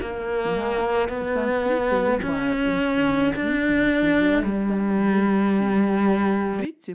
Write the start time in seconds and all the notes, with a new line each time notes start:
0.00 A#3
1.08 B3
2.22 C#4
3.35 D4
4.42 G3